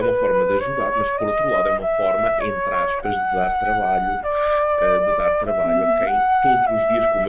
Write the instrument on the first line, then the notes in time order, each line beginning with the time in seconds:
flute
0.00 B4
0.60 C#5
1.18 D#5
1.81 E5
2.40 C#5
3.01 F#5
4.23 D5
5.45 E5
6.06 F#5
6.66 E5